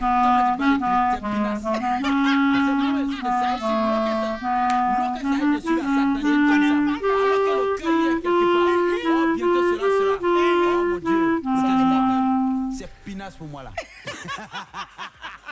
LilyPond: \new Staff \with { instrumentName = "clarinet" } { \time 4/4 \tempo 4 = 150 b4. cis'8 b4 gis4 | a8 b8 cis'2. | b4 a2 b4~ | b4 cis'8 d'8 e'8 cis'4 d'8~ |
d'4. g'2 e'8~ | e'8 f'2 e'4 f'8~ | f'8 g'4 f'2 e'8~ | e'8 c'2.~ c'8 | }